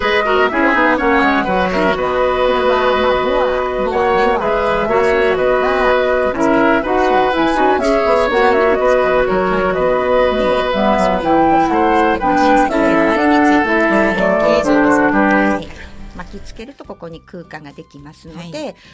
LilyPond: <<
  \new Staff \with { instrumentName = "flute" } { \time 4/4 \tempo 4 = 123 dis''4 e''4 fis''4. e''8 | dis''1 | fis''4 e''2 dis''4~ | dis''4 e''4 fis''4 gis''4 |
e''4 fis''8 e''8 dis''4 cis''4 | dis''2 e''4 g''4 | fis''4 g''4 e''4 fis''4 | e''4 d''4 c''4 b'4 | }
  \new Staff \with { instrumentName = "oboe" } { \time 4/4 b'8 ais'8 gis'4 cis''4 b'8 ais'8 | b'1 | cis''4 b'4 cis''4 b'4~ | b'4 ais'4 b'2 |
cis''2 b'4 ais'4 | b'1 | c''4 b'4 a'2~ | a'2 g'8 fis'8 g'4 | }
  \new Staff \with { instrumentName = "clarinet" } { \time 4/4 gis'8 fis'8 e'8 dis'8 cis'4 fis'4~ | fis'1~ | fis'4 gis'4 fis'2~ | fis'4 e'4 fis'4 e'8 fis'8 |
gis'4 fis'2.~ | fis'2 b4 e'4~ | e'4 d'4 e'4 d'4 | e'4 a4 d'2 | }
  \new Staff \with { instrumentName = "bassoon" } { \time 4/4 gis4 cis'8 b8 ais8 gis8 fis4 | b1 | ais4 gis4 ais4 b4~ | b4 cis'4 dis'4 e'8 dis'8 |
cis'8 b8 ais4 b4 fis4 | b2 g8 fis8 e4 | a4 b4 cis'4 d'4 | a8 g8 fis8 e8 d4 g4 | }
>>